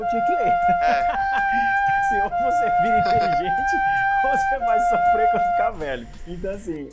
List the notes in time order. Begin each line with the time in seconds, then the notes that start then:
0.00 F5
1.12 G5
2.30 F5
3.42 G5
4.58 F5